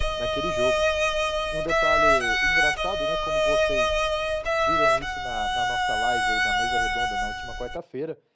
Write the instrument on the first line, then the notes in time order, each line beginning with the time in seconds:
violin
0.00 D#5
1.68 E5
2.20 F#5
2.76 D#5
4.45 E5
5.01 F#5